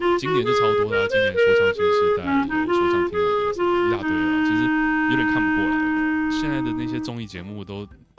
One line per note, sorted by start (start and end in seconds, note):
0.00 0.21 F4
0.22 0.42 F#4
0.42 0.87 G#4
0.89 1.10 A#4
1.10 1.32 C5
1.34 1.75 A#4
1.75 2.20 G#4
2.23 2.45 C#4
2.47 2.66 D#4
2.66 3.10 F4
3.10 3.54 G#4
3.55 3.99 F4
3.99 7.10 D#4